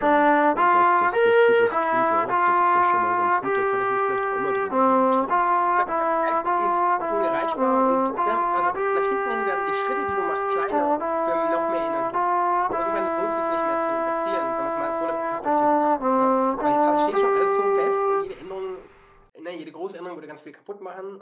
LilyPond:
\new Staff \with { instrumentName = "trombone" } { \time 4/4 \tempo 4 = 105 d'4 f'4 ais'4 e'4 | f'2 g'2~ | g'16 c'4 f'4 e'4 f'8.~ | f'16 e'4 c'4 f'4 g'8.~ |
g'2~ g'8. d'8 e'8.~ | e'4~ e'16 f'4 e'4.~ e'16~ | e'2. d'4 | c'4 d'4 g'2 | }